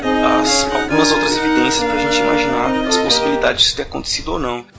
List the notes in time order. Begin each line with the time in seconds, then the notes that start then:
0.00 C4 D#4 G#4 D#5
0.44 C#4 F5
0.69 D#4 F#5
0.88 D4 F4 A#4 G#5
1.31 D#4 F#5
1.76 A#3 D4 F5
2.62 C4 D#4 D#5
2.84 F4 A4
3.06 A#3 G4 A#4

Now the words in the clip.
as, algumas outras evidências para a gente imaginar as possibilidades de ter acontecido ou não.